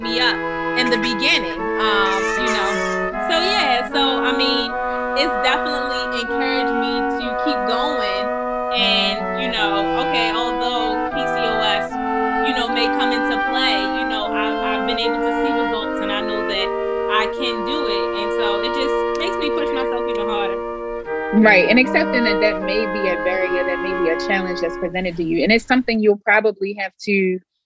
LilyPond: <<
  \new Staff \with { instrumentName = "flute" } { \time 4/4 \tempo 4 = 77 b'2 cis''4 dis''4 | e''4 cis''4 dis''2 | fis''4~ fis''16 dis''2 e''8.~ | e''16 g''4 fis''4 e''4 fis''8.~ |
fis''16 g''2 f''4.~ f''16~ | f''16 dis''2 d''4.~ d''16~ | d''2. ais'4 | dis''4 c''4 cis''2 | }
  \new Staff \with { instrumentName = "oboe" } { \time 4/4 gis'2 a'2 | gis'4 fis'2.~ | fis'2.~ fis'16 g'8 a'16~ | a'16 b'4.~ b'16 a'16 g'4 a'8.~ |
a'16 g'2 c''4 ais'8.~ | ais'8. a'8 ais'2~ ais'8.~ | ais'2. g'8 gis'8 | ais'4 gis'2. | }
  \new Staff \with { instrumentName = "clarinet" } { \time 4/4 e'2. fis'4 | b4 cis'4 b2 | cis'4~ cis'16 b2~ b8.~ | b16 e'4. dis'8 b4 c'8.~ |
c'16 d'4 dis'4 d'8 c'8 d'8.~ | d'16 dis'8 f'8 g'4 f'4.~ f'16~ | f'2. dis'4~ | dis'2 f'2 | }
  \new Staff \with { instrumentName = "bassoon" } { \time 4/4 e2 a4 gis8 fis8 | gis4 ais4 b2 | ais4~ ais16 b2 g8 fis16~ | fis16 e4 b4 e4 a8.~ |
a16 b4 c'4 a4 ais8.~ | ais16 c'4 ais2~ ais8.~ | ais2. dis8 f8 | g8 dis8 gis4 cis2 | }
>>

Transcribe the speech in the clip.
me up in the beginning um you know. So yeah so i mean it's definitely encouraged me to keep going and you know okay although pcos you know may come into play you know I, i've been able to see results and i know that I can do it. And so it just makes me push myself even harder. Right. And accepting that that may be a barrier, that may be a challenge that's presented to you. And it's something you'll probably have to